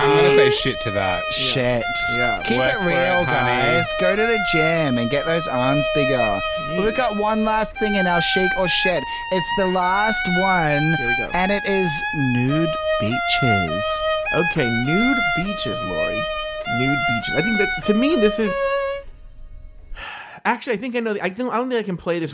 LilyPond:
\new Staff \with { instrumentName = "violin" } { \time 4/4 \tempo 4 = 101 gis'4 dis''2 f''4 | g''2 f''8 dis''8 f''4 | dis''1~ | dis''4 g''4. gis''8 ais''4~ |
ais''8 fis''4. g''4 gis''4~ | gis''4 dis''4 f''4 dis''4 | gis''8 fis''8 f''4 dis''2 | f''4 fis''4 dis''4 cis''4 | }